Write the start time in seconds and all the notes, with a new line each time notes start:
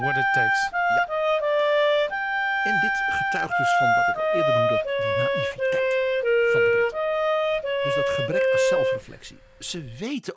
0.00 G5
0.72 F5
1.08 D#5
1.40 D5
2.09 G5
3.49 F5
4.14 D#5
4.84 C#5
5.58 C5
6.22 A#4
6.92 D#5
7.62 C#5
8.29 C5